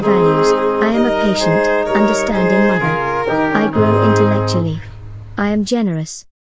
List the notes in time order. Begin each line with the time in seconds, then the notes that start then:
0.00 G#3 C4 D#4 G#4
0.92 G3 D#4 A#4 D#5
1.39 G#3 G#4 C5
1.85 G3 A#4 C#5
2.31 G#3 G#4 C5
2.78 C#3 F4 A#4
3.27 D#3 D#4 G4
3.50 C#4
3.71 G#2 C4 D#4 G#4